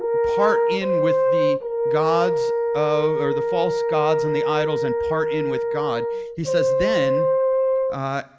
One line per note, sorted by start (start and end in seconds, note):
0.00 0.80 A#4
0.80 1.60 C5
1.60 6.40 A#4
6.44 7.98 C5